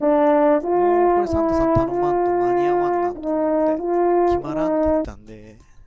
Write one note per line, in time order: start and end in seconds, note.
0.00 0.63 D4
0.63 1.25 F4
1.25 1.88 E4
1.88 3.14 F4
3.15 3.78 D#4
3.78 4.41 F4
4.44 5.05 D#4